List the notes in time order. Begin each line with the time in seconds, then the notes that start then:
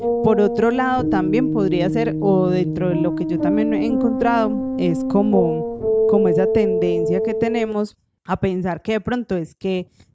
0.00 A#3
0.98 D#3
2.90 D#4
3.39 D4
3.88 C4
5.31 A#3
5.81 A3